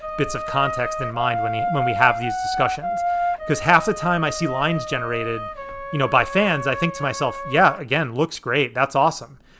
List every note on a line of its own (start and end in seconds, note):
0.00 1.11 D#5
1.14 2.20 F5
2.20 2.76 F#5
2.81 3.36 F5
3.37 5.56 D#5
5.56 7.78 C#5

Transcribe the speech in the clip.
bits of context in mind when he, when we have these discussions, because half the time I see lines generated, you know, by fans, I think to myself, yeah, again, looks great, that's awesome.